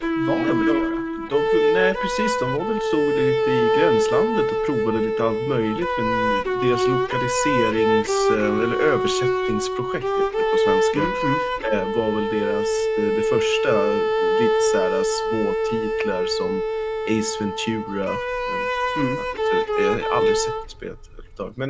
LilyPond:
\new Staff \with { instrumentName = "violin" } { \time 4/4 \tempo 4 = 93 e'2 a'4 b'4 | a'1~ | a'4 b'4 fis'4 b'4 | a'8 g'8 fis'2~ fis'8 g'8 |
a'4 b'4 a'2~ | a'1~ | a'1 | b'2 a'8 gis'8 a'4 | }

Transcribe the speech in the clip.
vad Nej, de ville göra. De, nej, precis. De var väl väl lite i gränslandet och provade lite allt möjligt. Men deras lokaliserings eh, eller översättningsprojekt heter det på svenska. Mm, mm. eh, var väl deras, det, det första, lite så här små titlar som Ace Ventura. Mm. Så jag har aldrig sett det spelet. Men